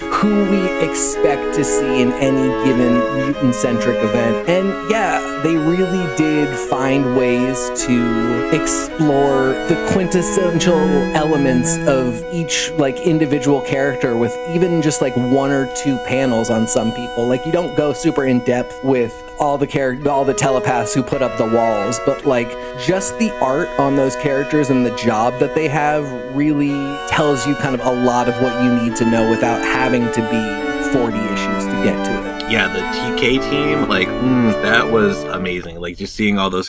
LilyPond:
<<
  \new Staff \with { instrumentName = "violin" } { \time 4/4 \tempo 4 = 54 cis''4 gis'4 cis''4 dis''4 | e''4 fis''4 dis''4 e''4 | fis''4 gis''2 fis''4~ | fis''1~ |
fis''2 dis''4 e''4 | dis''1 | fis''4 g''4 a''8 g''8 fis''4 | e''8 fis''16 g''16 fis''4 e''8 d''4. | }
  \new Staff \with { instrumentName = "violin" } { \time 4/4 gis'2 a'8 cis''8 c''4 | cis''2 b'4 gis'4 | b'1~ | b'1~ |
b'2. cis''4 | b'1 | cis''4 d''4 a'2 | b'4 a'4 g'8 fis'4. | }
  \new Staff \with { instrumentName = "viola" } { \time 4/4 e'4 dis'4 e'4 gis'4~ | gis'4 fis'2 e'4 | dis'4 e'2 dis'4~ | dis'1~ |
dis'2 gis'4 fis'4~ | fis'1~ | fis'2 e'4 d'8 cis'8 | d'4. b8 cis'4 a4 | }
  \new Staff \with { instrumentName = "cello" } { \time 4/4 cis'4 b4 a4 gis4 | cis'4 ais4 b4 cis'4 | b8 a8 gis8 fis8 e4 b4~ | b1~ |
b2. ais4 | b1 | ais4 b4 cis'4 d'4 | g4 a4 a,4 d4 | }
>>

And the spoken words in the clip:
who we expect to see in any given mutant centric event. And yeah, they really did find ways to explore the quintessential elements of each like individual character with even just like one or two panels on some people. Like you don't go super in depth with all the character all the telepaths who put up the walls, but like just the art on those characters and the job that they have really tells you kind of a lot of what you need to know without having to be 40 issues to get to it. yeah, the TK team, like mm, that was amazing. Like just seeing all those